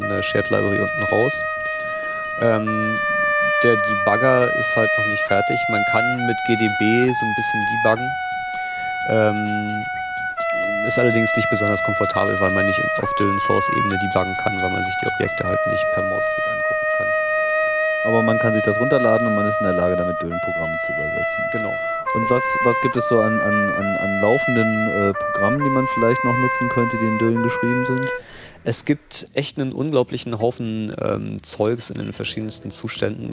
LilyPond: \new Staff \with { instrumentName = "trumpet" } { \time 4/4 \tempo 4 = 68 dis''2. d''4~ | d''4 dis''4 f''4 fis''4 | gis''4 fis''2~ fis''8. e''16~ | e''4.~ e''16 dis''4 cis''4 fis''16~ |
fis''4~ fis''16 e''16 dis''2~ dis''8~ | dis''2. e''4~ | e''4 c''4 d''4 e''4~ | e''8 d''8 c''2 b'4 | }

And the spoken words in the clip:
eine Shared Library unten raus. Ähm, der Debugger ist halt noch nicht fertig. Man kann mit GDB so ein bisschen debuggen. Ähm, ist allerdings nicht besonders komfortabel, weil man nicht auf der Source-Ebene debuggen kann, weil man sich die Objekte halt nicht per Mausklick angucken kann aber man kann sich das runterladen und man ist in der Lage, damit Döllen-Programme zu übersetzen. Genau. Und was, was gibt es so an, an, an, an laufenden äh, Programmen, die man vielleicht noch nutzen könnte, die in Döllen geschrieben sind? Es gibt echt einen unglaublichen Haufen ähm, Zeugs in den verschiedensten Zuständen.